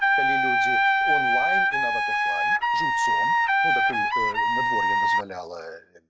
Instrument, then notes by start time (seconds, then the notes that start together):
trumpet
0.00 G5
1.71 G#5
2.60 A#5
3.47 G5
3.92 G#5
4.11 B5
4.34 A#5